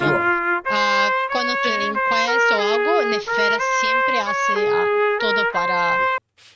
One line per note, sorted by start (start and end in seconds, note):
0.00 0.63 F4
0.65 1.29 C5
1.29 1.94 C#5
1.94 2.27 C5
2.27 2.58 A#4
2.58 3.23 G#4
3.26 3.59 A#4
3.59 4.24 C5
4.25 4.55 C#5
4.55 5.18 G#4
5.18 5.51 A#4
5.54 6.18 C5